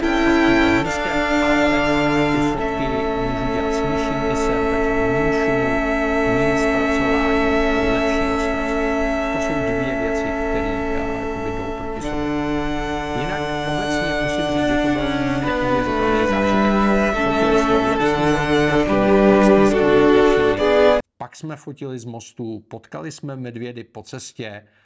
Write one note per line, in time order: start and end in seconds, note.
0.00 0.84 C#4
0.00 0.84 E4
0.00 15.42 A4
0.00 0.84 G5
0.84 2.56 D4
0.84 1.70 D4
0.84 2.56 F5
1.71 2.57 D3
2.57 12.00 A3
2.57 12.00 C#4
2.57 12.02 E5
12.00 14.57 D3
12.00 17.15 D4
12.00 16.31 F#5
14.57 14.99 D4
14.99 15.41 C#4
15.42 15.85 B3
15.42 17.13 B4
15.85 16.28 A3
16.28 17.13 G3
16.28 17.99 E5
17.13 17.98 A3
17.13 17.99 C#4
17.13 18.85 A4
17.99 18.86 D3
17.99 20.99 D4
17.99 18.85 F#5
18.86 19.72 G3
18.86 19.72 G4
18.86 19.70 B4
19.70 20.57 D4
19.70 20.57 F#4
19.70 20.56 A4
20.57 21.00 B3
20.57 21.01 G#4
20.57 20.99 D5